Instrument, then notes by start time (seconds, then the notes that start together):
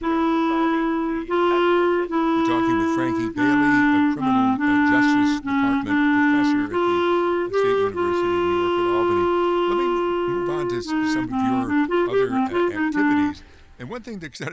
clarinet
0.01 E4
1.27 F4
2.08 E4
3.34 D4
4.17 C4
4.57 D4
5.42 C#4
5.85 D4
6.70 F4
7.49 G4
7.93 F4
10.84 D#4
11.28 C4
11.66 D4
11.87 F4
12.10 G4
12.27 C4
12.50 F4
12.71 D#4
12.90 D4